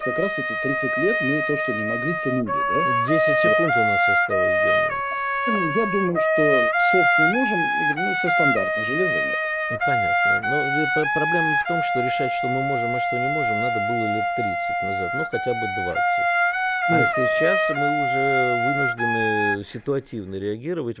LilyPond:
\new Staff \with { instrumentName = "trumpet" } { \time 4/4 \tempo 4 = 98 dis''1 | cis''4 dis''4 f''4 dis''4 | cis''2 dis''4 f''4 | gis''4 fis''8 f''8 dis''2 |
f''4 fis''4 gis''4 f''4~ | f''1~ | f''4 fis''4 f''4 fis''8 f''8 | dis''4 f''2 gis''4 | }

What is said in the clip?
как раз эти 30 лет мы то, что не могли, тянули. Да? 10 секунд вот. у нас осталось, Герман. Я думаю, что софт мы можем, Игорь, ну, все стандартно, железа нет. Понятно. Но проблема в том, что решать, что мы можем, а что не можем, надо было лет 30 назад, ну, хотя бы 20. А ну, сейчас мы уже вынуждены ситуативно реагировать